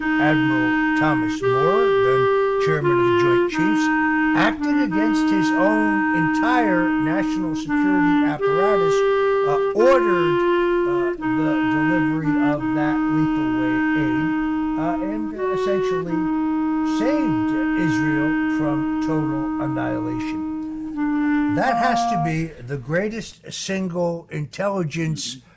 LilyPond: \new Staff \with { instrumentName = "clarinet" } { \time 4/4 \tempo 4 = 86 dis'2 g'2 | f'4 dis'4. d'8 dis'4~ | dis'2. d'4 | g'2 f'2 |
dis'4. d'8 dis'2~ | dis'2 fis'4 dis'4~ | dis'1~ | dis'2 d'4 ais4 | }